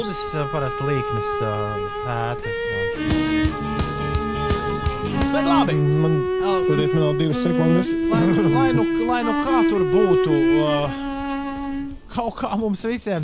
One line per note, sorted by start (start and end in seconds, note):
0.00 2.43 G#4
2.43 2.96 A#4
2.96 3.50 D#4
3.50 5.12 G#4
5.13 5.67 C#4
5.67 7.29 F#4
7.31 7.85 B3
7.85 9.20 E4
9.20 9.47 D4
9.47 9.73 E4
9.73 10.28 F#4
10.28 10.66 E4
10.66 10.80 D4
10.85 11.93 C#4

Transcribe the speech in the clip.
Uldis uh, parasti līknes uh, pēta. Jā. Bet labi, Man, uh, Todiet, man nav divas sekundes. lai, lai, nu, lai nu kā tur būtu, uh, kaut kā mums visiem